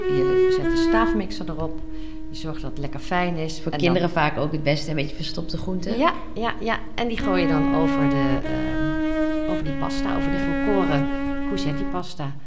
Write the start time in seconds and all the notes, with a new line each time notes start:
0.00 F#4
0.62 E4
1.21 D#4
7.20 C#4
8.43 D#4
9.64 C#4